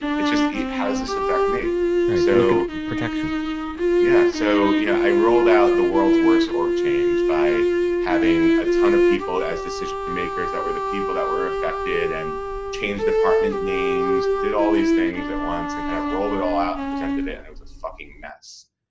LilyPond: \new Staff \with { instrumentName = "viola" } { \time 4/4 \tempo 4 = 111 d'4 c'4 g'4 f'4~ | f'4 dis'2 f'4 | dis'4 f'2 e'4 | f'2. e'4 |
f'4 g'2.~ | g'1 | a'4 g'2 e'4 | d'2. cis'4 | }